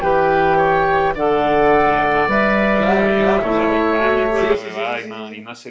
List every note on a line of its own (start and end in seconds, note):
0.00 1.15 E3
0.00 1.14 G4
0.00 0.57 B4
0.00 1.13 G5
0.57 1.13 C#5
1.14 2.27 D3
1.14 2.28 A4
1.14 3.41 D5
1.14 2.29 F#5
2.27 3.40 G3
2.27 2.85 B4
2.27 4.55 E5
2.87 3.43 G4
3.41 4.55 A3
3.41 3.99 E4
3.41 4.54 C#5
3.99 4.27 F#4
4.30 4.55 G4